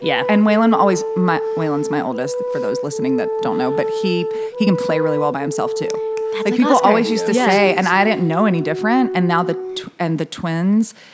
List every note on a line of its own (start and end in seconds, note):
0.00 0.41 B4
0.44 2.09 A4
2.10 2.89 B4
2.89 4.52 A4
4.52 5.34 B4
5.38 6.61 A4
6.61 7.00 B4
7.00 7.39 A4
7.39 7.80 G4
7.84 9.88 F#4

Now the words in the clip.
Yeah, And Waylon always, my, Waylon's my oldest. For those listening that don't know, but he he can play really well by himself too. That's like like people Oscar. always used to Yeah. say, and I didn't know any different. And now the tw- and the twins